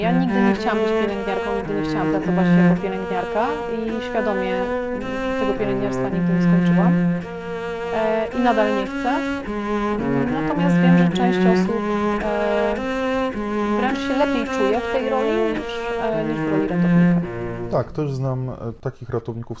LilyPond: \new Staff \with { instrumentName = "cello" } { \time 4/4 \tempo 4 = 108 f8 g8 a4 ais4 dis4 | f4 ais2 b4~ | b4 c'4 c4 f4~ | f4 ais2 c'4 |
cis'4 gis4 cis8 dis8 f4 | fis4 gis4 ais4 c'4 | gis4 cis'4 c'8 ais8 a4 | ais4 dis4 f4 ais,4 | }